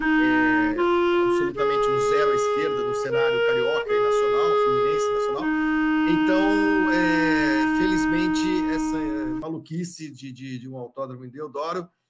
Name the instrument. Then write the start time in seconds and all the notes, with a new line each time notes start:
clarinet
0.00 D#4
0.74 F4
1.55 G#4
3.08 A#4
3.86 G#4
5.38 D#4